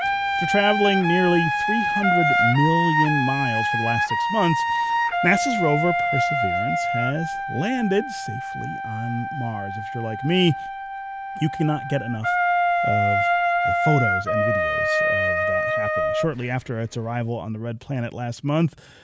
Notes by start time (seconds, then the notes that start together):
0.00 G5
1.02 G#5
2.03 F5
2.54 A#5
3.05 G#5
4.09 A#5
5.10 F5
7.13 G5
12.23 F5
14.26 D#5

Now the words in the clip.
After traveling nearly 300 million miles for the last six months, NASA's rover Perseverance has landed safely on Mars. If you're like me, you cannot get enough of the photos and videos of that happening. Shortly after its arrival on the red planet last month,